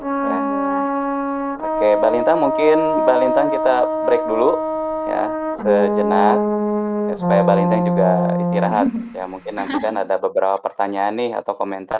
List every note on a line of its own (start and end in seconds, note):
0.00 1.59 C#4
1.59 5.59 D#4
5.61 7.17 G#3
7.17 8.77 F3